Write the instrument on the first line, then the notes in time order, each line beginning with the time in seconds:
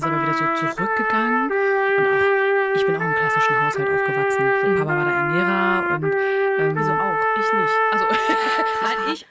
trumpet
0.02 E4
0.77 A4
1.49 G4
2.99 A4
3.74 G4
4.88 F4
6.02 G4
6.75 A4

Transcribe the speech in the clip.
es aber wieder so zurückgegangen und auch ich bin auch im klassischen Haushalt aufgewachsen. So, mhm. Papa war der Ernährer und ähm, Wieso auch? Ich nicht. Also nein, ich